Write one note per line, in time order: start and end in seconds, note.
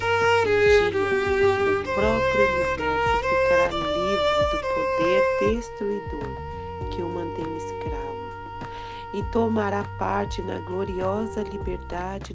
0.00 0.45 A#4
0.45 0.91 G#4
0.91 1.84 G4
1.85 2.77 C5
2.77 3.22 A#4
3.22 3.68 C5
3.70 4.62 D5
4.62 5.53 C5
5.53 12.00 A#4